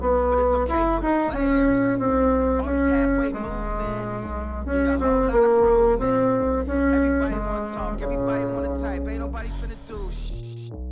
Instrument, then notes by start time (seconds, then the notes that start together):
bassoon
0.00 B3
0.67 E4
1.01 D#4
1.32 C#4
1.98 C4
2.64 C#4
3.33 G#3
4.65 C#4
4.99 C4
5.31 A#3
5.98 C4
6.66 C#4
7.30 G#3
8.00 C#3